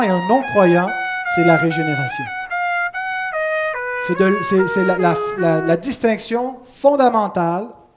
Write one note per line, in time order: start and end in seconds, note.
0.00 0.41 A#5
0.42 0.84 G#5
0.86 1.25 F#5
1.25 1.66 F5
1.69 2.10 F#5
2.10 2.26 G#5
2.26 2.47 F#5
2.49 2.91 F5
2.93 3.32 F#5
3.32 3.74 D#5
3.74 4.15 B4
4.15 4.56 C#5
4.58 4.98 A#4
4.98 5.37 G#4
5.37 5.79 F#4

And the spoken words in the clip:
et un non-croyant, c'est la régénération. C'est la, distinction fondamentale